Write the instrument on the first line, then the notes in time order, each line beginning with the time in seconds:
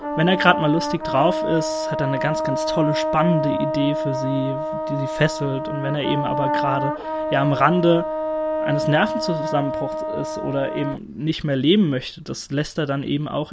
trombone
0.00 D4
0.98 D#4
5.99 D4
7.00 D#4